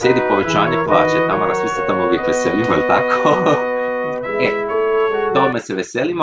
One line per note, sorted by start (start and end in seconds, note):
0.00 0.43 B3
0.00 0.43 D#4
0.00 0.45 F#4
0.00 0.65 B4
0.43 0.87 E3
0.43 0.86 E4
0.43 0.68 G#4
0.65 0.87 A#4
0.65 0.86 C#5
0.87 1.09 D#3
0.87 4.24 F#4
0.87 1.30 B4
0.87 1.30 D#5
1.09 1.30 E3
1.30 1.74 F#3
1.30 1.73 A#4
1.30 2.16 C#5
1.74 2.18 A#3
1.74 2.17 C#5
2.16 4.25 B3
2.16 4.67 B4
2.16 4.22 D#5
4.22 4.70 G#3
4.22 5.11 E4
4.22 4.66 E5
4.68 5.09 A3
4.68 5.53 A4
4.68 5.33 C#5
5.09 5.29 G#3
5.09 5.53 F#4
5.29 5.51 F#3
5.29 5.53 D5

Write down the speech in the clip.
slijedi povećanje plaće. Tamara, svi se tamo uvijek veselimo, je tako? e, tome se veselimo.